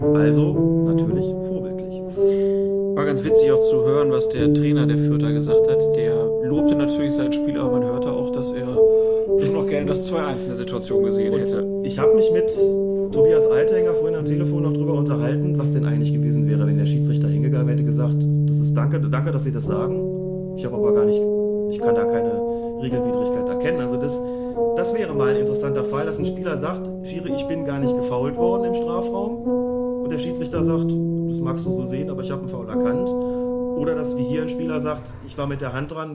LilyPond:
\new Staff \with { instrumentName = "tuba" } { \time 4/4 \tempo 4 = 55 d8 e8 fis4 g4 a4 | d4 a4 d'4 b4 | a8 g8 fis4 g4 a8 g8 | a4 d2.~ |
d2 fis4 gis4 | ais4 b4. ais8 gis4 | fis4 cis'8 b8 ais4 b4 | e4 fis4 b2 | }